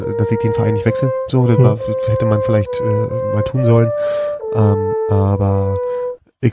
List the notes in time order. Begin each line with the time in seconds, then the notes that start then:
0.00 A#4
0.84 C5
1.33 B4
1.78 C5
2.66 B4
3.08 C5
3.54 D5
4.40 A4
5.29 B4